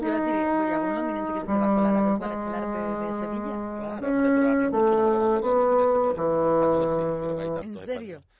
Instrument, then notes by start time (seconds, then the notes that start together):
bassoon
0.00 D#4
1.47 G3
2.19 G#3
3.99 C#4
4.71 A3
5.41 B3
6.16 E3